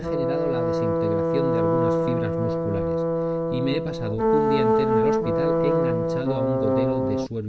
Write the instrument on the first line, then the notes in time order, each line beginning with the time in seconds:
bassoon
0.00 E3
4.17 A3
5.20 E3
6.23 C3